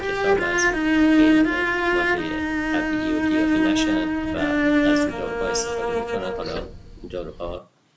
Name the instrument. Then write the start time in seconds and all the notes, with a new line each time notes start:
cello
0.00 G4
0.38 F4
0.73 D#4
1.45 F4
2.17 D#4
4.38 D4
5.09 A#3